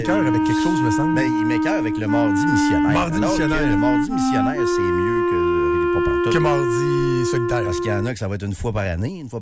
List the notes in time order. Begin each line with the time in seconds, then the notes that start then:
0.00 D#4
2.02 D4
3.06 D#4
3.56 D4
4.06 C4
4.53 F4